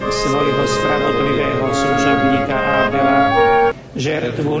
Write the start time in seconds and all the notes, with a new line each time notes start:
0.00 G#3 G#4 C5 D#5
1.63 C#4 C#5 F5
2.49 G#3 C5 D#5
2.90 C#4 C#5 F5
3.29 A#3 A#4 G5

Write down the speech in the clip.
svojho spravodlivého služobníka Ábela, žertvu